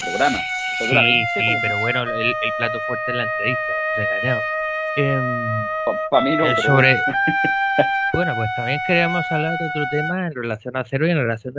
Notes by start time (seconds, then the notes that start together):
0.00 F#5
1.01 F5
2.05 D#5
6.12 E5
6.61 F#5
7.12 G5
8.12 F#5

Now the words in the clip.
programa. sí, sí, pero bueno, el, plato fuerte es la entrevista, no nos engañamos. Em, Para mí no. Eh, sobre... bueno, pues también queríamos hablar de otro tema en relación a Cero y en relación